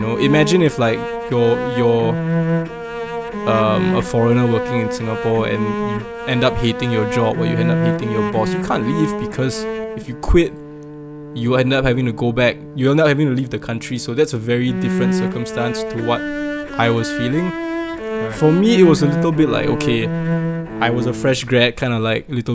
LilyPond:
\new Staff \with { instrumentName = "cello" } { \time 4/4 \tempo 4 = 90 gis4 ais4 b4 e4 | ais4 gis8 fis8 b4. ais8 | gis4 ais4 b4 e4 | gis8 fis8 gis4 a4 d4~ |
d1~ | d2 fis4 a4 | d'4 cis'8 d'8 e'4 a8 cis'8 | fis8 e8 d4 e4 a,4 | }